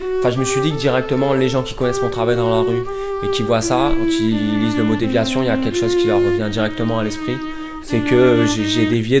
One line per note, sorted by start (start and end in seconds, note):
0.00 0.35 F#4
0.35 0.70 G4
0.70 1.77 A4
1.81 2.13 G4
2.13 2.84 F#4
2.84 3.56 G4
3.62 4.31 E4
4.31 5.02 D4
5.02 5.71 C4
5.71 6.40 F4
6.40 7.83 D#4
7.88 8.58 D4
8.58 8.94 D#4